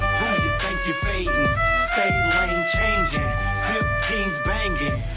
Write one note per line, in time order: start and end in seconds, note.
0.00 0.59 D5
0.59 1.22 C#5
1.26 1.56 D5
1.56 1.87 E5
1.88 2.47 F5
2.47 3.09 E5
3.12 5.00 D5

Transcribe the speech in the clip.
Who you think you're fading? Stay lane changing. 15's banging.